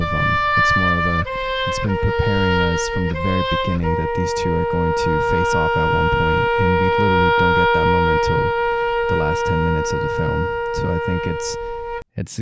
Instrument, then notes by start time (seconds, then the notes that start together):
oboe
0.00 D5
1.25 C5
1.87 A#4
3.13 C5
3.82 A#4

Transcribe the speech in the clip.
of them. It's more of a it's been preparing us from the very beginning that these two are going to face off at one point, and we literally don't get that moment till the last ten minutes of the film. So I think it's it's